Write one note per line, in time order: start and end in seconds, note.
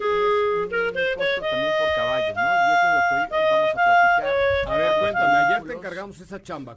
0.00 0.68 G#4
0.70 0.94 A#4
0.95 1.18 C5
1.18 1.41 C#5
1.41 2.35 D#5
2.35 3.28 F5
3.30 3.75 D#5
3.75 4.22 F5
4.22 4.67 C#5
4.67 5.13 D#5
5.13 5.60 F5